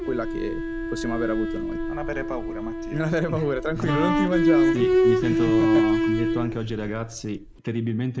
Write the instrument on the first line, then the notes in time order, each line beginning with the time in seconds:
viola
0.00 E4
3.85 D4
4.31 E4
4.76 F#4
5.21 E4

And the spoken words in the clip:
quella che possiamo aver avuto noi. Non avere paura, Mattia. Non avere paura, tranquillo, non ti mangiamo. Sì, mi sento, come detto anche oggi ragazzi, terribilmente